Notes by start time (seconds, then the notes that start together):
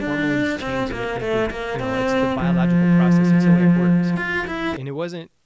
0.00 D4
0.60 C4
0.91 A#3
1.20 A3
1.50 A#3
1.79 C4
2.40 F3
4.16 F4
4.47 E4